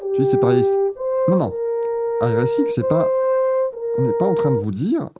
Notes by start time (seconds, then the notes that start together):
0.00 G4
0.96 C5
1.42 A#4
2.79 C5
3.73 A#4